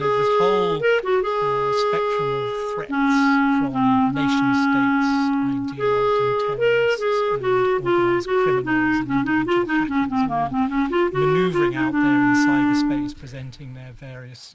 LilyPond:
\new Staff \with { instrumentName = "clarinet" } { \time 4/4 \tempo 4 = 146 gis'2 ais'8 fis'8 gis'4~ | gis'2. cis'4~ | cis'4 c'4 cis'2~ | cis'2 gis'2 |
ais'4 gis'4 fis'4 f'4 | fis'4 dis'4 cis'8 dis'8 f'8 dis'8 | cis'8 c'8 ais8 c'8 cis'8 f'8 fis'4 | f'8 dis'8 d'2. | }